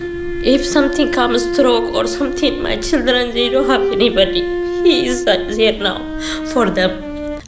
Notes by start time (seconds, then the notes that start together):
0.00 F4
3.31 G4
4.10 F4
5.77 D#4
6.99 D4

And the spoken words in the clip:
If something comes stroke or something, my children they don't have anybody. He is here now for them.